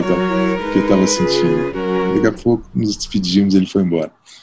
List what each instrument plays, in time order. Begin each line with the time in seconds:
0.00 cello F#3, viola F#4, violin A#4 C#5
0.28 viola E4
0.58 cello G#3, viola D#4, violin B4
1.16 cello C#3, viola F4, violin G#4
1.71 cello F#3, viola C#4, violin F#4 A#4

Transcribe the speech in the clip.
eu estava que eu estava sentindo. Daqui a pouco nos despedimos, ele foi embora.